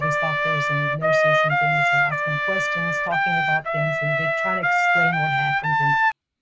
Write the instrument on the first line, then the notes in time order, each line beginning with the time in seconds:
trumpet
0.00 D5
1.01 D#5
1.49 F5
2.10 D5
3.11 G5
3.64 E5
4.62 F5
5.12 G5
5.62 A5